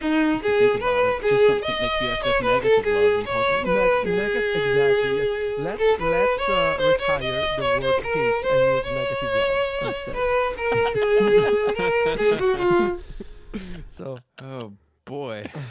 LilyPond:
\new Staff \with { instrumentName = "violin" } { \time 4/4 \tempo 4 = 148 dis'4 gis'4 b'4 gis'4 | dis''4. cis''8 b'8 a'8 gis'4 | cis''4 b'4 gis'2~ | gis'2~ gis'16 a'8 b'4 cis''16~ |
cis''8. c''8 cis''8 dis''4 cis''8 c''8 ais'16~ | ais'8. c''4 cis''2~ cis''16~ | cis''4 b'4 ais'4 gis'4~ | gis'4 ais'4 gis'8 fis'8 f'4 | }